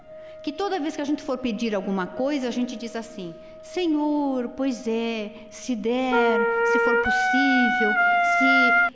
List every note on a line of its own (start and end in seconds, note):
0.00 6.09 D#5
6.11 7.04 A#4
7.04 7.96 F#5
7.96 8.89 F5